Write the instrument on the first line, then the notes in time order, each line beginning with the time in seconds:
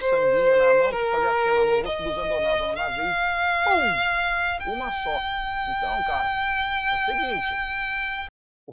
violin
0.00 C5
0.91 A#4
1.85 D#5
2.75 F5
4.59 G5